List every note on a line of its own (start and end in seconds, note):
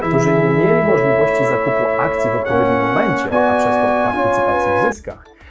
0.00 0.84 E3
0.00 2.47 E4
0.00 0.83 G#4
0.00 2.45 E5
0.84 2.47 A3
0.84 3.30 C#5
2.45 3.29 A#3
2.45 3.30 C#4
2.45 3.27 F#5
3.30 4.13 B3
3.30 4.14 F#4
3.30 4.12 D5
3.30 4.92 G#5
4.13 4.92 C#4
4.13 4.92 F4
4.13 4.50 C#5
4.50 4.91 B4